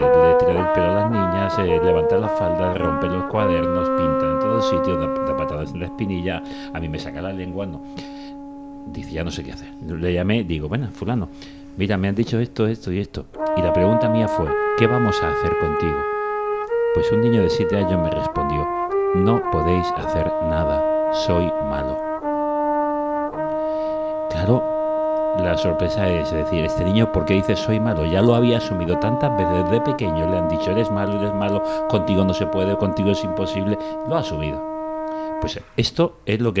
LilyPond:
\new Staff \with { instrumentName = "trombone" } { \time 4/4 \tempo 4 = 54 b8 dis'8 e'8 ais8 dis'8 cis'8 c'4~ | c'4 cis'2.~ | cis'1 | dis'4 gis'2 ais'4 |
dis'8 f'8 g'8 f'8 dis'2 | d'4 dis'2.~ | dis'2 d'4 dis'4~ | dis'1 | }